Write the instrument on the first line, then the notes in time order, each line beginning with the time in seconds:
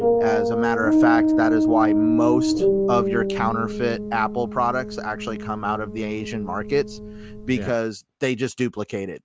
tuba
0.00 A#3
0.83 D#4
2.59 G3
3.42 G#3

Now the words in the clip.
As a matter of fact, that is why most of your counterfeit Apple products actually come out of the Asian markets because they just duplicate it.